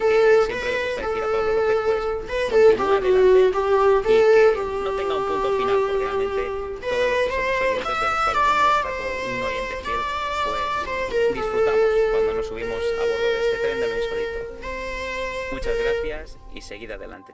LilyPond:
\new Staff \with { instrumentName = "viola" } { \time 4/4 \tempo 4 = 119 a'4 b'4 a'2~ | a'8 b'8 a'8 g'8 fis'4 g'4 | a'4 g'2.~ | g'4. b'4 c''4 e''8~ |
e''8 d''4 c''2 d''8~ | d''4. c''8 ais'8 a'4.~ | a'4 ais'2.~ | ais'4 c''2 ais'4 | }